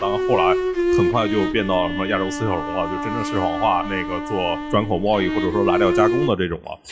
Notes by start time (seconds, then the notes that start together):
0.00 F#4
0.74 F4
1.15 D#4
1.54 D4
5.12 D#4
5.51 F4